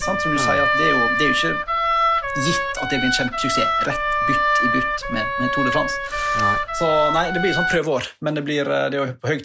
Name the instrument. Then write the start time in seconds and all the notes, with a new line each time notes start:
oboe
0.00 D5
1.66 E5
2.22 C#5
2.75 F#5
3.31 E5
3.89 D5
5.01 C#5
6.10 D5
6.67 E5
7.24 F#5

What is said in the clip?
Sant? Som du mm. sier, at det er, jo, det er, jo, ikke gitt at det blir en kjempesuksess rett bytt i bytt med, med Tour de France. Nei. Så nei, det blir sånn prøveår, men det, blir, eh, det er jo på høy